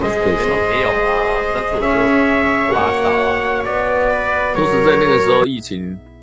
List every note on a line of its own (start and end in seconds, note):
0.00 1.79 G#3
0.00 2.73 G#4
0.00 1.82 C5
0.00 1.81 D#5
1.79 2.70 C#4
1.79 4.09 C#5
1.79 2.71 E5
2.71 3.66 A#3
2.71 5.44 F#4
2.71 3.62 F#5
3.64 4.55 B3
3.64 4.54 D5
4.09 4.55 B4
4.54 5.44 F#3
4.54 5.44 A#4
4.54 5.44 C#5